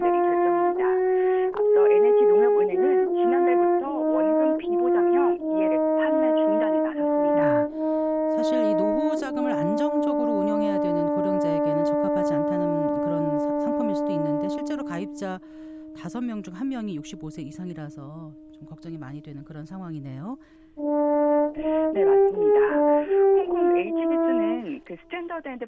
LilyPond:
\new Staff \with { instrumentName = "horn" } { \time 4/4 \tempo 4 = 78 f'4 fis'4 gis'4. fis'8 | f'4 dis'4 f'4 dis'4~ | dis'4 d'4 dis'2 | d'1~ |
d'1 | dis'1~ | dis'2. d'4 | dis'8 g'8 gis'8 d'8 g'8 f'8 e'4 | }